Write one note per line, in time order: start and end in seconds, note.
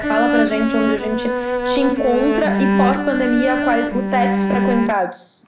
0.02 0.48 D4
0.48 0.97 C#4
0.98 1.96 B3
1.96 2.44 A3
2.44 2.92 G3
2.95 3.91 D4
3.91 4.89 G3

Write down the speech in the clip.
fala pra gente onde a gente te encontra e pós-pandemia quais botecos frequentados.